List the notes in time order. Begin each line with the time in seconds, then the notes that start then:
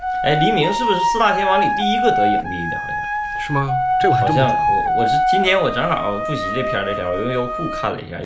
0.00 F#5
0.61 A#5
1.22 G#5
1.80 F#5
2.43 G#5
3.65 F#5
4.26 G#5
4.86 F#5
5.44 D#5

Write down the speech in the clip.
哎，黎明是不是四大天王里第一个得影帝的？好像是吗？这我还好真不知道。像我我是今天我正好复习这片儿那天，我用优酷看了一下。